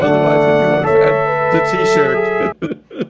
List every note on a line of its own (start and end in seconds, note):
0.00 0.85 D3
0.00 0.83 A3
0.00 0.85 D5
0.00 0.85 F#5
0.83 2.09 A4
0.83 1.26 C#5
0.83 2.52 E5
0.89 1.73 A3
1.26 1.68 B4
1.70 2.52 F#3
1.70 2.52 A4
2.13 2.52 G#4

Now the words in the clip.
Otherwise, if you would have had the T-shirt.